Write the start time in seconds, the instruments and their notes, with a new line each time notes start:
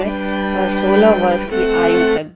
0.00 cello G3, viola D4, violin B4
0.06 violin G5
1.49 cello A3, viola C4, violin A4 F#5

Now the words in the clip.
है। पर सोलह वर्ष की आयु तक